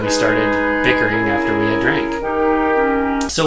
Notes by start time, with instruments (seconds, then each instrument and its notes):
0.00 bassoon G#3, clarinet D#4, oboe G#4, flute B4
1.09 bassoon C#3, clarinet E4, flute A#4
2.20 bassoon D#3, clarinet D#4, oboe G4
2.75 clarinet C#4